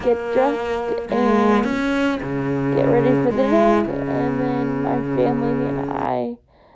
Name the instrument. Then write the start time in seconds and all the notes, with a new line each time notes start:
cello
0.00 A#3
1.10 G#3
1.64 C#4
2.22 C#3
3.30 G#3
3.85 C#3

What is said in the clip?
get dressed and get ready for the day and then my family and I